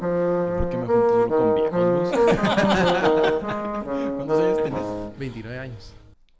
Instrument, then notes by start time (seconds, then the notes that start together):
bassoon
0.00 F3
0.86 A#3
1.28 D#3
1.71 F3
2.14 A#3
2.35 G#3
2.54 G3
2.78 F3
3.00 D#3
3.41 G#3
3.84 C#3
4.26 D#3
4.70 G#2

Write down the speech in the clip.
¿Yo por qué me junto solo con viejos vos? ¿Cuántos años tenés? 29 años.